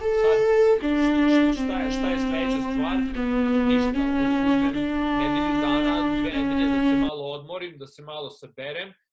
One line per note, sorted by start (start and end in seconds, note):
0.00 0.79 A4
0.81 1.55 D4
1.55 3.13 C4
3.15 3.94 B3
3.94 4.73 C#4
4.73 6.31 D4
6.32 7.09 C#4